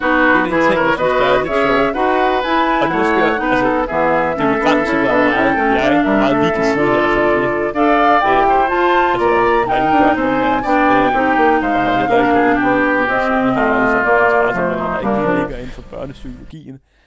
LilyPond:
<<
  \new Staff \with { instrumentName = "flute" } { \time 4/4 \tempo 4 = 124 b'4. cis''8 dis''4 e''4 | fis''4 gis''4 fis''2 | e''2. g''4 | f''8 e''4. d''2 |
f''4 g''4 a''4 ais''4 | g''4 gis''4 g''2 | f''2 g''4 dis''4~ | dis''4 d''4 c''4 ais'4 | }
  \new Staff \with { instrumentName = "oboe" } { \time 4/4 fis'4 gis'8 ais'8 b'4 cis''4 | b'2 cis''4 b'8 a'8 | gis'4 a'2.~ | a'8 ais'8 a'2. |
d''4. c''4. d''4 | ais'4 c''4 d''4 g'4 | c''4 ais'8 gis'8 g'2 | f'2~ f'8 dis'8 d'4 | }
  \new Staff \with { instrumentName = "clarinet" } { \time 4/4 dis'4 e'4 fis'4 gis'4 | fis'4 e'2 dis'4 | b4 cis'8 d'8 e'8 d'8 e'8 cis'8 | d'4. cis'8 f'2 |
a'4 g'4 f'2 | dis'2 d'4 dis'4~ | dis'4 d'2 c'4~ | c'4 ais4 a4 ais8 d'8 | }
  \new Staff \with { instrumentName = "bassoon" } { \time 4/4 b4 e4 b4 cis'4 | dis'4 e'4 a4 b4 | e4 a8 b8 cis'8 b8 cis'8 a8 | d'8 g8 a8 a,8 d2 |
d'4 e'4 f'4 ais4 | dis'8 d'8 c'4 b4 c'8 ais8 | gis4 ais4 b4 c'4 | a4 ais4 f4 g8 f8 | }
>>